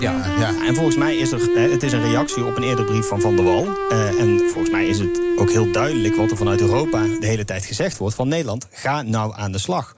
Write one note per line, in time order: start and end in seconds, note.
0.00 0.23 C4
0.25 0.46 D4
0.46 1.35 E4
1.35 1.81 F4
1.83 2.28 D4
2.29 3.15 G4
3.15 3.61 F4
3.65 4.08 G4
4.08 4.54 F4
4.54 5.00 E4
5.00 5.90 F4
5.90 6.35 E4
6.38 6.83 F4
6.83 7.29 E4